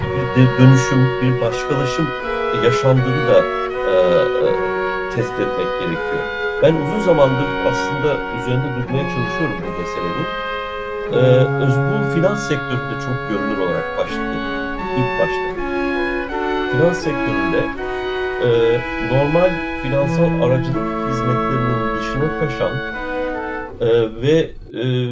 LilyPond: <<
  \new Staff \with { instrumentName = "oboe" } { \time 4/4 \tempo 4 = 81 cis''2 dis''4 e''4 | fis''8 e''8 dis''4 cis''4 dis''4 | f''4 fis''2. | gis''4 dis''2 f''4~ |
f''2. fis''4 | a''4 gis''4 fis''4 gis''4 | fis''4 gis''2. | e''2 fis''2 | }
  \new Staff \with { instrumentName = "oboe" } { \time 4/4 ais'2 b'2 | cis''4 b'4 ais'4 b'4~ | b'4 ais'2. | cis''4 c''2 cis''4~ |
cis''1~ | cis''4. b'8 a'8 b'8 cis''4 | b'1 | cis''2. b'8 a'8 | }
  \new Staff \with { instrumentName = "viola" } { \time 4/4 fis'2. gis'4 | fis'1 | gis'4 cis'2. | gis'1~ |
gis'2. cis'4 | fis'4 f'4 fis'4 e'4 | fis'4 e'2.~ | e'2. dis'4 | }
  \new Staff \with { instrumentName = "double bass" } { \time 4/4 fis2 b4 ais8 gis8 | ais4 b4 fis4 b4 | gis4 fis2. | f8 fis8 gis2 cis4~ |
cis2 cis'8 b8 a8 gis8 | fis4 cis'4 d'4 cis'4 | dis'4 e'2 e4 | a2. b4 | }
>>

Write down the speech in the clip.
bir dönüşüm, bir başkalaşım yaşandığını da e, e, tespit etmek gerekiyor. Ben uzun zamandır aslında üzerinde durmaya çalışıyorum bu meselenin. E, bu finans sektöründe çok görünür olarak başladı ilk başta finans sektöründe e, normal finansal aracılık hizmetlerinin dışına taşan e, ve e,